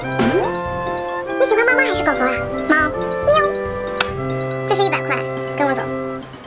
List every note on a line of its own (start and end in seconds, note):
0.00 0.42 C3
0.00 0.45 E4
0.00 1.66 C5
0.00 0.42 G5
0.42 0.83 F3
0.42 1.25 F4
0.42 1.25 A5
0.85 1.26 F4
1.25 1.68 E4
1.25 1.66 G4
1.25 1.66 G5
1.66 2.10 D4
1.66 2.07 A4
1.66 2.72 D5
1.66 2.49 F5
2.08 2.50 B3
2.08 2.91 G4
2.50 2.91 C4
2.50 2.92 E5
2.74 3.32 C5
2.91 3.36 F3
2.91 3.32 A4
2.91 4.16 D5
3.32 4.16 G3
3.32 6.21 G4
3.32 4.15 B4
4.16 5.82 C3
4.16 6.22 C5
4.16 6.22 E5
5.84 6.22 C4